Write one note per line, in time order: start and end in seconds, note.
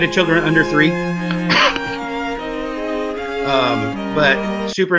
0.00 0.78 G#3
0.00 1.16 F4
0.00 1.59 C5
0.00 1.58 G#5
0.78 1.57 F3
1.16 1.56 D#4
1.57 2.36 A#3
1.57 2.37 C#4
1.57 2.75 A#4
1.57 1.98 G5
1.98 2.37 F5
2.37 3.16 C4
2.37 3.15 D#4
2.37 3.16 D#5
2.75 3.93 G#4
3.15 4.32 C#4
3.15 3.92 C#4
3.15 3.95 F5
3.92 4.71 G3
3.92 4.73 A#4
3.92 4.73 D#5
4.32 4.72 A#3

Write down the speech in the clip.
to children under three. Um, but super